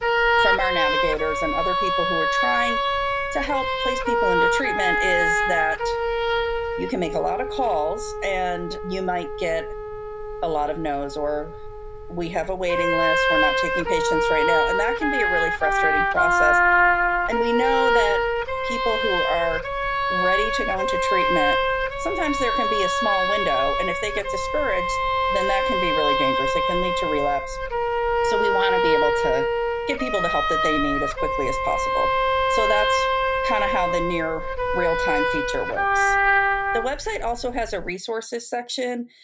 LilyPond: \new Staff \with { instrumentName = "oboe" } { \time 4/4 \tempo 4 = 52 ais'8 c''8 cis''2 c''8 ais'8 | gis'4 ais'4 gis'2~ | gis'2. c''4 | ais'4 gis'8 g'8 f'4 ais'4 |
c''4 cis''4 c''4 cis''4~ | cis''4 c''2. | ais'2 dis''4 c''4~ | c''2 b'4 g'4 | }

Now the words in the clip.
from our navigators and other people who are trying to help place people into treatment is that you can make a lot of calls and you might get a lot of no's or we have a waiting list. We're not taking patients right now. And that can be a really frustrating process. And we know that people who are ready to go into treatment, sometimes there can be a small window. And if they get discouraged, then that can be really dangerous. It can lead to relapse. So we want to be able to get people the help that they need as quickly as possible. So that's kind of how the near real time feature works. The website also has a resources section.